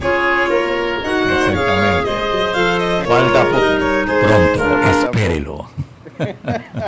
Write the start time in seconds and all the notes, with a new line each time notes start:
0.00 C#4 F4 G#4 C#5
0.49 A#3 A#4
1.02 D#4 F#4 F#5
1.27 C5
1.51 C#4 G#4 C#5 F5
2.04 G#3 C5 D#5
2.31 F#3
2.53 F3 A4 F5
2.78 D#5
3.03 A#3 F4 A#4 C#5
3.33 G#3
3.52 G3 D#5
3.58 D#4
3.80 C#5
4.06 G#3 G#4 C5
4.57 D4 F4 A#4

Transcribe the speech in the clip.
Sí, nos va a tocar ahí un par de Exactamente. Falta poco. Pronto, espérelo.